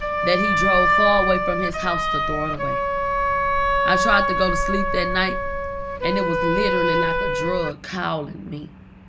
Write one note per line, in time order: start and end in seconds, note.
0.00 1.71 D5
1.72 2.58 D#5
2.58 6.00 C#5
6.00 7.71 B4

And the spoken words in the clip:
that he drove far away from his house to throw it away. I tried to go to sleep that night, and it was literally like a drug calling me.